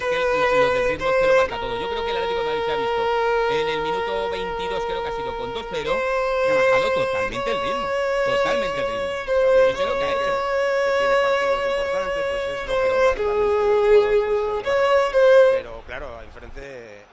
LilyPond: \new Staff \with { instrumentName = "violin" } { \time 4/4 \tempo 4 = 123 b'2 c''4 ais'4~ | ais'1~ | ais'1 | c''2. cis''4~ |
cis''2. c''4 | cis''1~ | cis''2 c''4 gis'4~ | gis'2 cis''4 c''4 | }